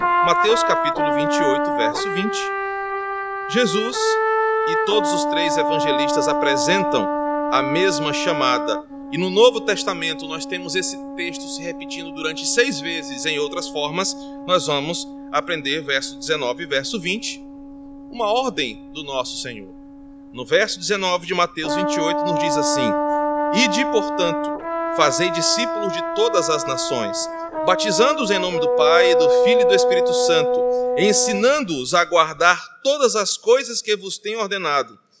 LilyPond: \new Staff \with { instrumentName = "trombone" } { \time 4/4 \tempo 4 = 61 f'8 e'8 d'4 g'2 | a'4 d'2.~ | d'4 cis'2.~ | cis'1~ |
cis'1~ | cis'2 d'2~ | d'4 e'2. | dis'4 b2. | }